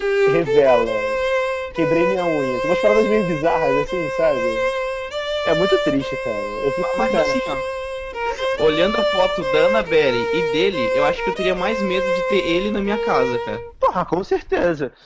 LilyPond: \new Staff \with { instrumentName = "violin" } { \time 4/4 \tempo 4 = 140 g'4 a'8 b'8 c''2 | b'4 c''2. | b'4 c''2. | d''2 c''2~ |
c''2. ais'8 c''8 | d''2 c''4 ais'4~ | ais'4 c''4 ais'8 dis''8 c''4~ | c''2 ais'2 | }